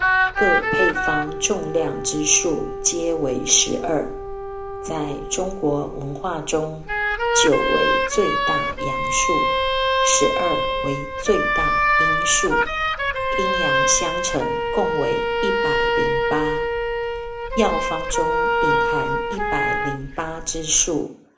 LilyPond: \new Staff \with { instrumentName = "oboe" } { \time 4/4 \tempo 4 = 96 fis'8 g'8 a'8 fis'8 g'2~ | g'1~ | g'2. gis'8 ais'8 | c''4 cis''4 c''2~ |
c''2 d''2 | ais'16 dis''8 cis''16 c''2 ais'4~ | ais'1 | c''4 ais'2 gis'4 | }